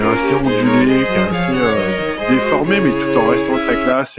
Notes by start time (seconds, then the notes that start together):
0.00 A#3 C#4 F4 A#4
0.21 G4
0.43 G#3 D#4 G#4 C5
0.63 A#4 C#5
0.87 G#4 C5 D#5
1.07 F#3
1.30 F3 C#5 F5
1.53 C#3 F#5
1.72 F#3 A#4 D#5
1.99 D#3
2.17 G#3 G#4 C5
2.41 F#4
2.64 C#3 E4 G#4 C#5
3.52 C#4 E5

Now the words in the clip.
assez ondulée qui est assez euh, déformée mais tout en restant très classe